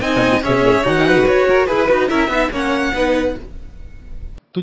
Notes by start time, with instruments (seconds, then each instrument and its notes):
0.00 cello C4, viola D#4, violin D#5 G#5
0.41 cello C#4, viola G#4, violin C#5 E5
0.83 cello D#4, viola F#4, violin F#5
1.05 violin B4
1.27 cello F#4, violin C#5
1.48 violin A#4
1.66 cello E4, viola G#4, violin B4
1.88 cello D#4, viola F#4
2.08 cello C#4, viola E4, violin A#4 E5
2.28 cello B3, viola D#4, violin E5
2.51 cello A#3, viola C#4, violin C#5 F#5
2.93 cello B3, viola D#4, violin B4